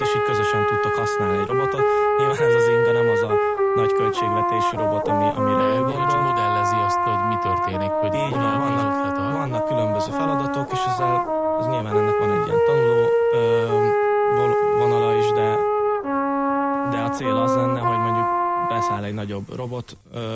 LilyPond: \new Staff \with { instrumentName = "trombone" } { \time 4/4 \tempo 4 = 101 gis'2~ gis'8 g'8 gis'4 | ais'4. gis'8 g'4 f'4 | dis'8 d'8 c'4 f'2~ | f'4 dis'4 cis'2 |
dis'4 cis'4 fis'8 f'8 dis'4 | gis'4 ais'2 gis'4~ | gis'2. cis'4~ | cis'4 c'4 f'2 | }